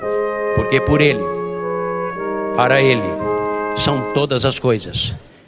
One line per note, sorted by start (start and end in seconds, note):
0.00 0.52 G#3
0.00 2.15 G#4
0.00 1.06 C5
0.00 1.07 D#5
0.52 1.05 F#3
1.06 2.13 F3
1.06 1.59 C#5
1.06 3.18 C#5
1.59 2.13 B4
2.14 3.21 G3
2.14 4.29 D#4
2.14 3.19 A#4
3.18 4.28 G#3
3.18 4.26 G#4
3.18 4.25 C5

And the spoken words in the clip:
Porque por ele, para ele, são todas as coisas.